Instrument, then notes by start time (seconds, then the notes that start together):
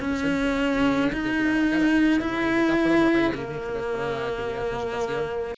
cello
0.00 C#4
1.12 D#4
2.20 E4
3.34 A#3